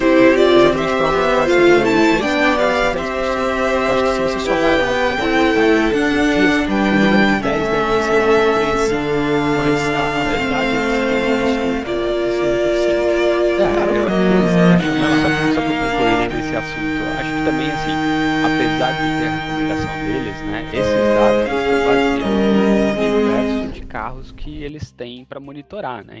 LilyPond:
<<
  \new Staff \with { instrumentName = "violin" } { \time 4/4 \tempo 4 = 81 c''8 d''8 e''4 f''8 a''8 g''8 f''8 | e''2 g''2 | fis''4 g''4 e''2 | f''1 |
d''2. dis''4 | fis''4 f''4 g''2~ | g''1 | dis''4 f''4 dis''2 | }
  \new Staff \with { instrumentName = "violin" } { \time 4/4 g'4 c''2 d''4 | c''2 b'4 a'4~ | a'4 b'4 a'2~ | a'2 c''2 |
ais'1~ | ais'1~ | ais'1 | c''4 gis'4 ais'4 gis'4 | }
  \new Staff \with { instrumentName = "viola" } { \time 4/4 e'8 f'8 g'4 f'8 e'8 d'8 g'8~ | g'2. e'4 | d'2 cis'2 | d'2 c'2 |
f'2. ais4 | dis'4. d'8 dis'2~ | dis'1~ | dis'4 cis'2 c'4 | }
  \new Staff \with { instrumentName = "cello" } { \time 4/4 c'4. b8 a4 b4 | c'2 e'8 b8 c'8 a8 | d'4 g4 a2 | d2 a2 |
ais2~ ais8 gis8 fis8 f8 | dis4 ais4 dis2~ | dis1 | gis4 cis'4 g4 gis4 | }
>>